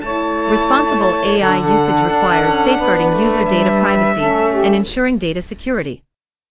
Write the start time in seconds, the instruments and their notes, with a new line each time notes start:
0.00 cello A3, saxophone E4 C#5, violin A5
1.38 cello D3, saxophone D4 A4, violin F#5
2.09 cello D4
2.45 cello C#4
2.77 cello B3, saxophone B4
3.12 cello A3
3.45 cello G3, violin E5
4.16 cello A3, saxophone C#4 A4
4.50 saxophone G4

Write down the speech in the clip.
Responsible AI usage requires safeguarding user data privacy and ensuring data security.